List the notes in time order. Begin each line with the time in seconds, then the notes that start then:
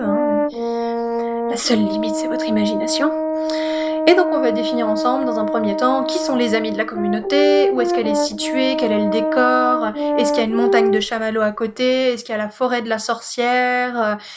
0.00 D4
0.52 A#3
1.64 D#4
6.93 F4
7.22 G4
7.76 F4
8.03 D4
8.31 D#4
9.93 D4
10.49 G4